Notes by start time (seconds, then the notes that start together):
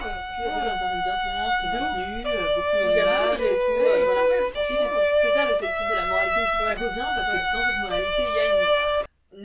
0.00 F#5
2.24 D5
3.38 B4
4.54 D5
5.61 E5
6.77 F#5
7.90 D5